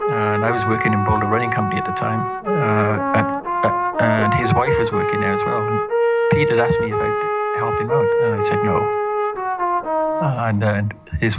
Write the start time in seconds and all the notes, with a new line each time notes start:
0.00 G#4
0.47 F#4
2.45 G#4
2.94 C#4
3.44 F4
3.93 D#4
4.20 F4
4.41 F#4
4.65 A#4
4.92 G#4
5.89 A#4
6.91 G#4
7.88 A#4
8.36 G#4
9.35 F#4
9.59 F4
9.84 D#4